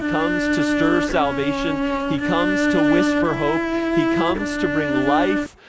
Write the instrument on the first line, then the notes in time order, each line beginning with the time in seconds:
cello
0.00 D4
1.11 C#4
2.19 D4
3.25 E4
4.37 D4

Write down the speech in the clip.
comes to stir salvation. He comes to whisper hope. He comes to bring life